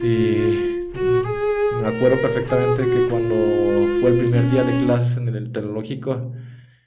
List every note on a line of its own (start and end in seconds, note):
0.00 0.93 F4
0.95 1.24 F#4
1.24 1.84 G#4
1.84 2.46 A#4
2.48 2.78 G#4
2.78 3.09 F#4
3.10 4.32 F4
4.32 4.94 C#4